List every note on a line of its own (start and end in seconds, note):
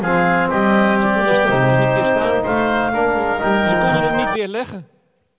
0.00 0.48 F3
0.00 1.24 C4
0.00 0.49 G#4
0.00 0.50 F5
0.49 1.48 G3
0.49 2.42 G4
0.49 0.98 D#5
1.00 1.47 D5
1.24 1.48 B3
1.47 1.95 C3
1.47 2.93 D#4
1.47 2.44 C5
1.95 2.19 C4
2.20 2.44 A#3
2.43 2.93 A3
2.43 2.91 C5
2.43 3.42 F5
2.93 3.15 A#3
2.93 3.38 D4
2.93 4.12 A#4
3.15 3.39 G#3
3.38 3.64 G3
3.38 4.35 D#4
3.38 4.36 G5
3.64 3.89 F3
3.90 4.36 D#3
4.12 4.24 C5
4.25 4.36 D5